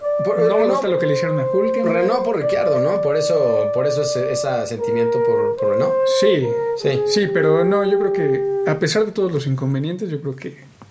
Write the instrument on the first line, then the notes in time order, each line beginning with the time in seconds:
horn
0.00 D5
0.84 C5
2.40 D5
4.77 A#4
5.57 C5
6.41 A#4
6.80 G#4
7.21 G4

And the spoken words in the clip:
no me gusta lo que le hicieron a Hulk. Renault por Ricciardo, ¿no? Por eso, por eso es ese sentimiento por, por, Renault. Sí, sí. Sí, pero no, yo creo que a pesar de todos los inconvenientes, yo creo que